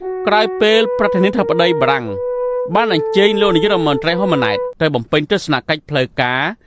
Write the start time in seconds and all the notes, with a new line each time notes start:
0.00 F#4
0.68 B4
1.34 A#4
2.04 B4
2.70 A4
4.05 B4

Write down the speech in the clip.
ក្រោយពេលប្រធានាធិបតីបារាំងបានអញ្ជើញលោកនាយករដ្ឋមន្ត្រីហ៊ុនម៉ាណែតទៅបំពេញទស្សនកិច្ចផ្លូវការ